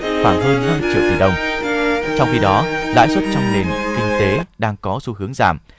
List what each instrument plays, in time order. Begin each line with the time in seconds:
0.00 cello C4, viola D#4, violin G#4 D#5
0.40 cello C#4, viola C#4, violin F5
0.60 viola D#4, violin F#5
0.79 cello D4, viola F4, violin A#4 G#5
1.20 cello D#4, viola D#4, violin G5
1.62 cello A#3, viola D4, violin F5
2.01 cello D#3, viola D#4, violin G5
2.82 cello D#4
3.23 cello G3, violin A#5
3.62 cello G#3, violin C5 G#5